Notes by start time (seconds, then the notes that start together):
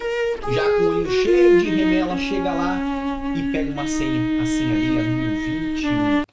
0.00 A#4
0.42 G#4
1.05 F#4
1.25 F4
1.65 D#4
2.10 C#4
3.75 D#4
5.83 D4